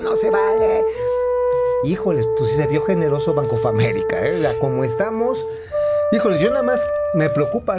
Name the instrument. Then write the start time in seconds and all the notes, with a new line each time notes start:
horn
0.00 A4
0.94 B4
1.90 A4
5.71 D5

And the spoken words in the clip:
no se vale. Híjoles, pues sí se vio generoso Banco of America, ¿eh? Como estamos. Híjoles, yo nada más me preocupa